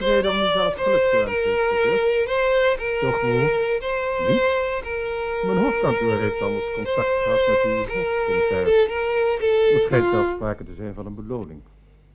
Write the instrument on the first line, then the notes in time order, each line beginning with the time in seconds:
violin
0.00 C5
0.23 D5
0.77 C5
1.26 A#4
2.26 C5
2.78 A#4
3.80 C5
4.83 A#4
6.85 C5
7.88 A#4
8.64 A4
8.88 A#4
9.40 A4
9.90 F4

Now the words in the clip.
reden om uzelf geluk te wensen, inspecteur. Toch niet? Niet? Mijn hoofdkantoor heeft anders contact gehad met uw hoofdcommissaris. Er schijnt zelfs sprake te zijn van een beloning.